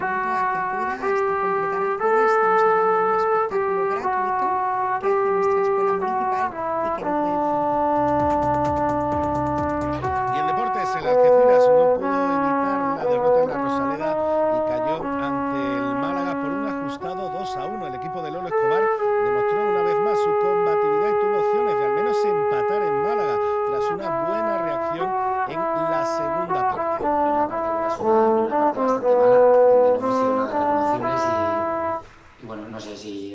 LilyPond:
\new Staff \with { instrumentName = "trombone" } { \time 4/4 \tempo 4 = 60 fis'4 g'4 a'4. g'8 | fis'4 g'4 fis'8 e'8 d'4~ | d'2 fis'4 b4 | cis'4 b8 cis'8 dis'4 cis'4~ |
cis'4 fis'4. a'8 gis'4~ | gis'1 | e'4 fis'8 e'4 fis'16 e'16 d'8 e'8 | a8 d'16 c'16 b4 c'8 d'8 e'4 | }